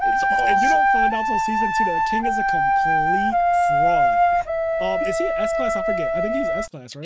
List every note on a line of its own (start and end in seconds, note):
0.00 1.10 G5
1.10 2.21 A5
2.22 3.31 G5
3.31 4.42 F5
4.45 6.67 E5